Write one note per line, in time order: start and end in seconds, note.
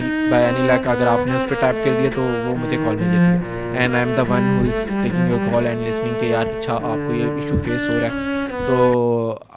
0.00 0.42 D#4
0.42 0.84 C4
0.85 1.28 B3
1.28 1.48 C4
1.48 1.69 A#3
1.69 2.11 A3
2.14 2.55 A#3
2.55 2.97 D#3
2.99 3.40 F3
3.40 3.83 A#2
3.86 4.03 A#3
4.03 4.24 A3
4.27 4.66 G3
4.66 4.87 A3
4.88 5.10 G3
5.11 5.31 F3
5.31 5.53 G3
5.54 6.79 A3
6.79 7.64 D3
7.67 8.08 D4
8.08 8.50 C#4
8.50 8.92 B3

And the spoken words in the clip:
anybody any like اگر آپ نے اس پہ ٹائپ کر دیا تو وہ مجھے کال مل جاتی ہے and I am the one who is taking your call and listening کہ یار اچھا آپ کو یہ ایشو فیس ہو رہا ہے تو